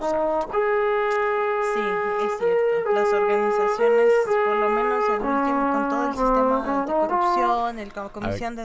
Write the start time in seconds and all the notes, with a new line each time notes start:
0.00 D#4
0.53 G#4
2.39 A#4
2.85 G#4
3.78 A#4
4.26 G#4
5.22 C#4
6.15 C4
6.65 C#4
6.87 D#4
7.09 F4